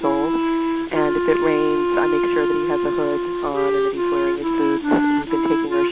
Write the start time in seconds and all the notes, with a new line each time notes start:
0.00 E4
0.92 F4
3.53 G4
3.94 F4
4.39 E4
4.80 D4
5.26 E4
5.68 F4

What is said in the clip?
old, and if it rains, I make sure that he has a hood on and that he's wearing his boots. We've been taking our